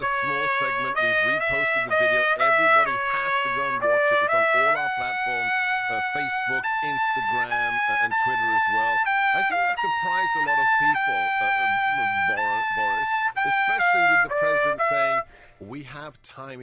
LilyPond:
\new Staff \with { instrumentName = "trumpet" } { \time 4/4 \tempo 4 = 126 cis''2 dis''4 e''4 | dis''4 e''4 cis''2 | d''4 e''4 fis''2~ | fis''2 a''4.~ a''16 gis''16~ |
gis''4 a''2 g''4 | f''8 ais''4. a''4 g''4~ | g''2 a''2 | g''4 f''4 d''4 e''4 | }